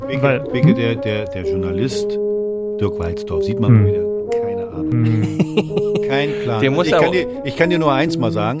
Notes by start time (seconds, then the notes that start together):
0.01 C#4
0.50 C4
0.95 C#4
1.42 G3
1.89 G#3
3.30 G3
3.78 G#3
4.27 A#3
4.72 D#3
5.68 G#3
6.86 A#3
7.10 B3
7.33 C#4
7.57 D#4
8.03 E3